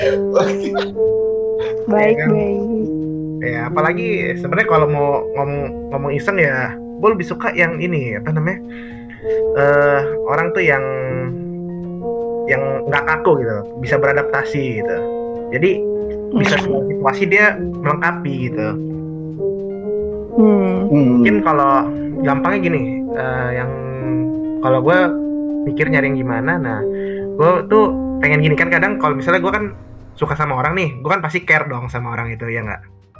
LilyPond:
\new Staff \with { instrumentName = "tuba" } { \time 4/4 \tempo 4 = 65 g4 a4 ais4 dis4 | f4 a4 ais2~ | ais2 a2 | f4 ais2 a4 |
ais4 gis4 g4 f4 | dis4 g8 gis8 ais4 dis'8 d'8 | c'4 ais4 dis'4 d'4 | c'4 g4 c'2 | }